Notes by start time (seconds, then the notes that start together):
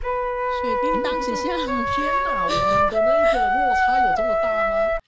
0.02 B4
1.67 C#5
2.49 D5
2.93 E5
3.33 F#5
4.16 E5